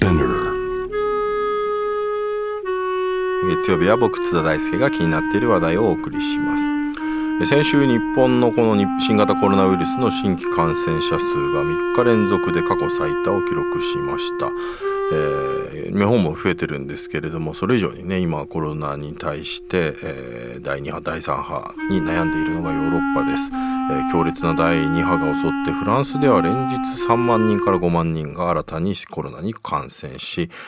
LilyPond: \new Staff \with { instrumentName = "clarinet" } { \time 4/4 \tempo 4 = 69 fis'4 gis'2 fis'4~ | fis'8. f'16 dis'2 d'4 | dis'2 c'2 | f'1~ |
f'4 g'4 f'2~ | f'1~ | f'4 dis'4 cis'4 c'4 | cis'2 c'4 f'4 | }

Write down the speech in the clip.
Spinner 月曜日は僕津田大輔が気になっている話題をお送りします。先週日本のこの新型コロナウイルスの新規感染者数が3日連続で過去最多を記録しました。えー、日本も増えてるんですけれどもそれ以上にね今コロナに対して、えー、第2波第3波に悩んでいるのがヨーロッパです、えー、強烈な第2波が襲ってフランスでは連日3万人から5万人が新たにコロナに感染し